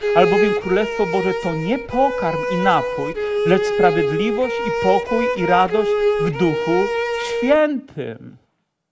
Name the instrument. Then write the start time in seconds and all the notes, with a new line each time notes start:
violin
0.01 G#4
0.61 A#4
1.89 B4
3.14 G#4
4.42 A#4
5.06 B4
5.36 A#4
5.69 G#4
6.32 A#4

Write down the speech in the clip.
Albowiem Królestwo Boże to nie pokarm i napój, lecz sprawiedliwość i pokój i radość w Duchu Świętym.